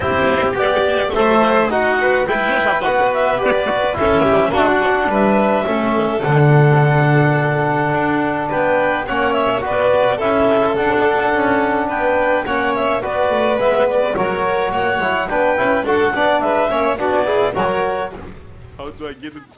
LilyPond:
<<
  \new Staff \with { instrumentName = "clarinet" } { \time 4/4 \tempo 4 = 106 c''4 d''4 e''4 fis''4 | g''4 fis''8 e''8 d''4 e''4 | fis''4 e''2 fis''4~ | fis''2. g''4 |
fis''8 e''8 d''4 e''4 fis''4~ | fis''4 g''4 fis''8 e''8 d''4 | e''8 d''8 cis''4 fis''4 g''4 | fis''4 e''4 d''4 cis''4 | }
  \new Staff \with { instrumentName = "violin" } { \time 4/4 g'2 c''4 fis'4 | b'2. a'8 g'8 | fis'4 b'4 a'2~ | a'2. b'4 |
cis''4 b'4 a'2~ | a'4 b'4 cis''4 b'4~ | b'4 ais'4 cis''4 b'4 | a'8 d''8 b'8 cis''8 fis'8 gis'8 ais'4 | }
  \new Staff \with { instrumentName = "trombone" } { \time 4/4 e'4 g'4 a'4 dis'8 b'8 | e'4 fis'4 g'8 fis'8 e'4 | d'2 cis'4 d'4~ | d'1 |
cis'4 fis'4 e'4 d'4~ | d'2 cis'4 fis'4 | b4 fis'4. e'8 d'8 e'8 | fis'8 d'4 cis'8 d'8 e'8 fis'4 | }
  \new Staff \with { instrumentName = "double bass" } { \time 4/4 c'4 b4 a4 dis'4 | e'4 b2 cis'4 | d'4 g4 a4 d4~ | d2 d'4 b4 |
ais4 b4 cis'4 d'4 | cis'4 b4 ais4 b8 a8 | gis4 fis4 ais8 fis8 b8 cis'8 | d'8 b8 gis8 ais8 b4 fis4 | }
>>